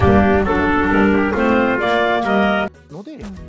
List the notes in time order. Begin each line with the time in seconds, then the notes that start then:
0.00 G3 A#3 D4 G4
0.43 F#3 D4 A4
0.87 G3 A#4
1.12 G4
1.33 A3 C4 F4 C5
1.79 A#3 D5
2.22 G3 A#4 D#5